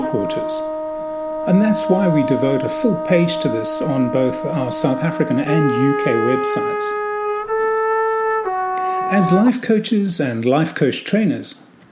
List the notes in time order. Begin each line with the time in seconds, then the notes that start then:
0.00 D#4
5.46 G#4
7.47 A4
8.44 F#4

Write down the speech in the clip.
quarters. And that's why we devote a full page to this on both our South African and UK websites. As life coaches and life coach trainers,